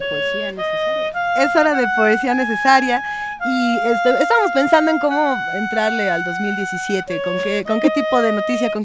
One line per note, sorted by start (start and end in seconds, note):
0.00 0.55 C#5
0.56 1.13 D#5
1.13 1.69 F5
1.70 2.26 F#5
2.26 3.39 G#5
3.39 5.08 F5
5.08 7.07 F#5
7.07 7.63 C#5
7.64 8.78 D#5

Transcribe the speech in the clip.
poesía necesaria. Es hora de poesía necesaria y estábamos pensando en cómo entrarle al 2017, con qué, con qué tipo de noticia, con